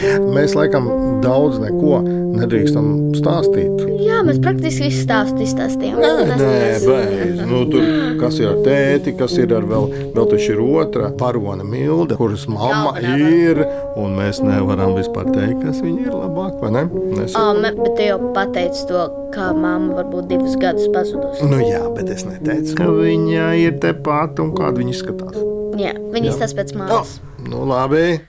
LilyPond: \new Staff \with { instrumentName = "tuba" } { \time 4/4 \tempo 4 = 71 g4 c'4 f4 d4 | g4 c4 c'4 ais8 gis8 | g8 f8 dis4 gis8 fis8 f8 cis8 | gis4 cis2. |
cis'4 c'8 ais8 c'4 cis'4 | fis8 gis8 ais8 b8 cis'4 dis'8 cis'8 | c'8 gis8 cis'8 ais8 fis8 dis8 gis4 | cis4 fis4 gis4 cis4 | }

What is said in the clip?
Mēs laikam daudz neko nedrīkstam stāstīt. Jā, mēs praktiski visu stāstu izstāstījām. Nē, nē nekas. beidz. Nu, tur, kas ir ar tēti, kas ir ar vēl, vēl taču ir otra varona milde, kuras mamma Galvenā ir, un mēs nevaram vispār teikt, kas viņa ir labāk, vai ne? Nesakam. me- Bet tu jau pateici to, kā mamma varbūt divus gadus pazudusi. Nu jā, bet es neteicu, ka viņa ir tepat un kāda viņa izskatās. Jā, viņa Jā. izstāsta pēc mammas. Nu labi,